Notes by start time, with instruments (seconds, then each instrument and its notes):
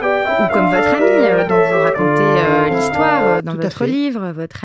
0.00 tuba B3, trombone G4, horn D5, trumpet G5
0.24 tuba C#4, trombone E4, horn E5
0.49 tuba D4, trombone F4, trumpet F5
0.73 trombone A4, horn D5
0.96 tuba G3, trombone A#4, trumpet E5
1.22 trumpet F5
1.37 trumpet G5
1.47 tuba A3, trombone A4, horn C#5, trumpet E5
1.72 trombone G4
1.93 tuba D3, trombone F4, horn A4, trumpet D5
2.43 tuba D4, trumpet F5
2.68 tuba C4, trombone E4
2.92 tuba A#3, trombone D4, horn D5
3.17 tuba A3, horn C5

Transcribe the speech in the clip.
Ou comme votre ami euh, dont vous racontez euh, l'histoire euh, dans votre livre, votre